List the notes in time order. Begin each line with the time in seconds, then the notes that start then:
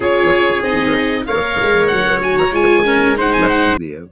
0.00 C#4 F4 G#4 C#5
0.62 C4 D#4 D#5
1.26 A#3 A#4 C#5 F5
1.61 G#3
1.87 F#3 F#5
2.19 F#4 G#5
2.37 A#5
2.51 G#3 F4 G#5
2.84 C#4 A#4
3.16 D#4 C5 F#5
3.32 G#5
3.48 F#5